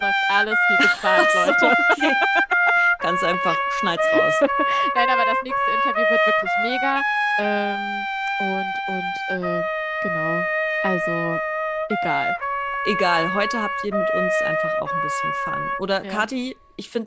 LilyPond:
\new Staff \with { instrumentName = "trumpet" } { \time 4/4 \tempo 4 = 121 g''4 f''4 dis''4 f''4 | g''4 f''4 cis''2 | dis''4 cis''4 c''4 cis''4 | dis''4 f''8 fis''8 gis''4 g''4~ |
g''2. dis''4~ | dis''1 | f''4 cis''2. | dis''2 cis''2 | }